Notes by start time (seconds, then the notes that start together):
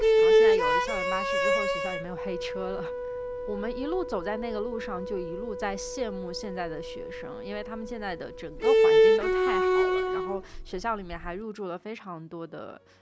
0.00 A4
0.58 B4
0.87 C#5
2.05 B4
8.61 A4
9.22 F#4